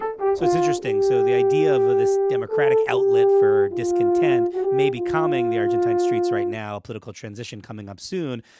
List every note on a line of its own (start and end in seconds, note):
0.00 0.18 A4
0.19 0.39 G4
0.41 0.82 F4
0.83 2.47 G4
2.49 2.88 A4
2.88 3.70 G4
3.70 4.53 F4
4.53 4.63 F#4
4.63 4.94 G4
4.95 6.58 F4